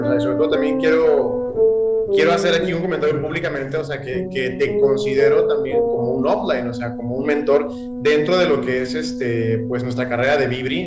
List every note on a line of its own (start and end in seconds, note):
0.00 0.51 D4
0.51 1.02 C4
1.02 1.53 B3
1.55 2.07 A3
2.07 2.59 G3
2.59 3.10 F#3
3.10 4.13 C#3
4.13 4.65 F#3
4.66 5.17 G#3
5.17 5.68 A3
5.70 6.19 A#3
6.19 10.85 B3